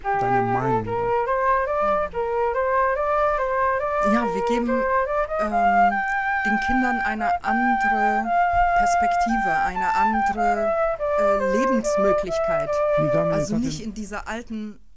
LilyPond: \new Staff \with { instrumentName = "flute" } { \time 4/4 \tempo 4 = 142 g'4. a'8 ais'4 c''4 | d''4 ais'4 c''4 d''4 | c''4 d''4 ais'4 c''4 | d''8 dis''8 f''4 g''2~ |
g''4 f''8 g''2 f''8~ | f''2 g''4 a''4 | g''8 f''8 e''4 d''4 c''4 | d''4 e''4 d''2 | }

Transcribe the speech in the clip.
Deine Meinung da? Ja, wir geben ähm, den Kindern eine andere Perspektive, eine andere äh, Lebensmöglichkeit. Nee, also nicht in dieser alten,